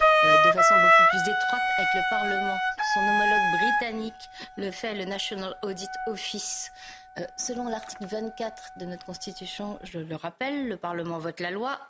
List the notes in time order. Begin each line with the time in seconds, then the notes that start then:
0.00 D#5
0.57 E5
1.10 F#5
2.77 G#5
3.83 F#5